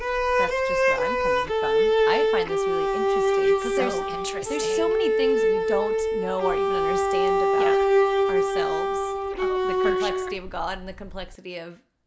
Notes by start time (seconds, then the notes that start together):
0.00 B4
0.49 C5
0.97 B4
1.48 A4
2.48 G4
4.44 A4
6.38 G4
9.37 F#4